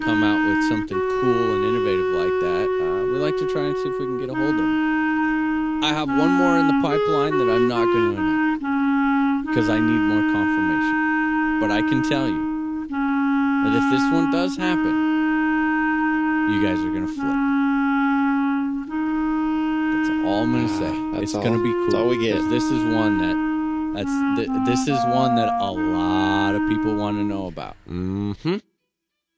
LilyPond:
\new Staff \with { instrumentName = "clarinet" } { \time 4/4 \tempo 4 = 70 dis'4 fis'2.~ | fis'4 dis'2 cis'4 | gis'8 fis'8 f'8 dis'8 cis'4 dis'4~ | dis'2. cis'4~ |
cis'4 dis'2. | cis'2 dis'2~ | dis'4 f'4 dis'2 | cis'8 c'8 ais4 dis'2 | }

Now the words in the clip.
come out with something cool and innovative like that, uh, we like to try and see if we can get a hold of them. I have one more in the pipeline that I'm not going to announce because I need more confirmation. But I can tell you that if this one does happen, you guys are going to flip. That's all I'm going to say. that's It's going to be cool. all we get. This is one that that's th- this is one that a lot of people want to know about. mm-hmm.